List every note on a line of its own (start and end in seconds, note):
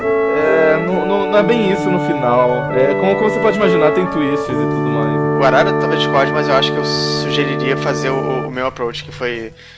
0.00 0.44 A3
0.00 0.90 C#4
0.00 2.24 A4
0.00 0.90 E5
0.44 0.89 G3
0.90 1.35 F#3
0.90 3.58 D4
0.90 2.69 F#5
1.35 1.77 E3
1.77 2.66 D3
2.24 2.46 B4
2.46 2.69 C#5
2.69 3.58 G3
2.69 3.61 B4
2.69 4.04 E5
3.58 4.47 A3
3.58 4.48 C#4
3.58 4.49 A4
4.04 8.52 D5
4.48 8.51 D3
4.48 8.52 A3
4.48 8.52 F#4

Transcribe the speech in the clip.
É, não, não, não é bem isso no final. É, como, como você pode imaginar, tem twists e tudo mais. O Arara talvez discorde, mas eu acho que eu sugeriria fazer o, o meu approach, que foi